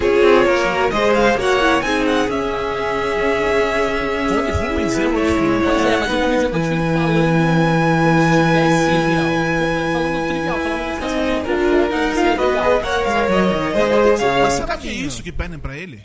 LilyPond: <<
  \new Staff \with { instrumentName = "violin" } { \time 4/4 \tempo 4 = 131 cis''2 dis''8 f''8 fis''4 | gis''8 fis''8 e''2.~ | e''1~ | e''16 fis''2 gis''4.~ gis''16~ |
gis''1~ | gis''1~ | gis''2 fis''8 f''8 dis''4 | fis''8 f''8 dis''2 f''4 | }
  \new Staff \with { instrumentName = "violin" } { \time 4/4 gis'4 ais'4 c''4 cis''4 | gis'1~ | gis'2.~ gis'16 cis''8.~ | cis''4~ cis''16 b'2~ b'8.~ |
b'1~ | b'1 | dis''4 ais'2 b'4 | cis''2 c''4 cis''4 | }
  \new Staff \with { instrumentName = "viola" } { \time 4/4 f'4. fis'8 gis'4 fis'8 e'8 | dis'4 cis'2.~ | cis'2~ cis'16 e'4.~ e'16~ | e'4~ e'16 dis'4 e'4.~ e'16~ |
e'1~ | e'1 | dis'4 f'4 dis'8 f'8 fis'8 gis'8 | ais'2 gis'2 | }
  \new Staff \with { instrumentName = "cello" } { \time 4/4 cis'8 c'8 ais4 gis4 ais4 | c'4 cis'2.~ | cis'2~ cis'8. b8 a8 gis16~ | gis16 a4 b4 e4.~ e16~ |
e1~ | e2. e'4 | c'4 d'4 dis'4 b4 | ais8 gis8 fis8 dis8 gis4 cis4 | }
>>